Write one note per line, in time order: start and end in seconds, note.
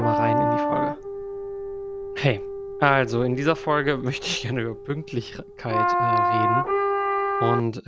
0.00 0.94 D4
0.94 5.69 G4
5.69 6.65 F4
6.67 7.60 G4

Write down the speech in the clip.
mal rein in die Folge. Hey, also in dieser Folge möchte ich gerne über Pünktlichkeit, äh, reden. Und,